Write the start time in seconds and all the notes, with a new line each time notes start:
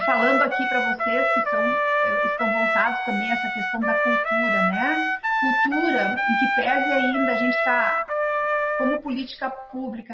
0.00 E5
0.50 F#5
0.98 E5
1.45 D5
2.38 E5
2.84 F#5
3.81 D5
4.24 E5
4.72 F#5
5.22 A5
5.70 F#5
6.16 G5
6.66 F#5
7.13 E5
8.08 D5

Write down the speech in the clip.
falando aqui para vocês que são estão voltados também a essa questão da cultura, né? Cultura em que pese ainda a gente está como política pública